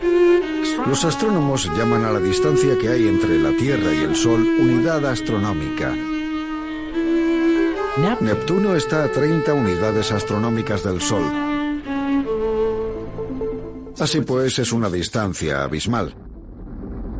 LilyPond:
\new Staff \with { instrumentName = "viola" } { \time 4/4 \tempo 4 = 147 f'4 dis'4 cis'2 | gis'4 fis'2 e'4~ | e'4 dis'4 e'2 | dis'1~ |
dis'4 e'2 gis'4 | a'1~ | a'2. d'4~ | d'4 cis'4 a2 | }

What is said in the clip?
Los astrónomos llaman a la distancia que hay entre la Tierra y el Sol unidad astronómica. Neptuno está a 30 unidades astronómicas del Sol, Así pues, es una distancia abismal.